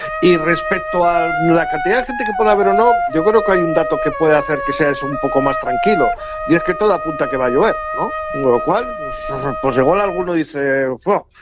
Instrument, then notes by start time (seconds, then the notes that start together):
flute
0.00 D#5
1.01 F5
1.53 F#5
2.07 G#5
2.32 F#5
2.59 F5
3.09 D#5
4.11 C#5
5.12 D#5
5.64 F5
6.17 D#5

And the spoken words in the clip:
Y respecto a la cantidad de gente que pueda haber o no, yo creo que hay un dato que puede hacer que sea eso un poco más tranquilo, y es que todo apunta que va a llover, ¿no? Lo cual, pues igual alguno dice, "Fua,